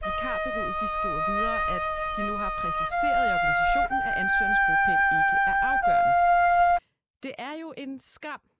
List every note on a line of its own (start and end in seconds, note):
0.01 2.90 D#5
2.90 3.87 F5
3.89 5.82 G5
5.82 6.78 F5